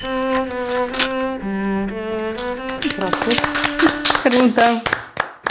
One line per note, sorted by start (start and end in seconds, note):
0.02 0.47 C4
0.47 0.90 B3
0.90 1.37 C4
1.42 1.89 G3
1.89 2.35 A3
2.35 2.57 B3
2.57 2.80 C4
2.81 4.21 D4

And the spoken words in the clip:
Здравствуй. Круто.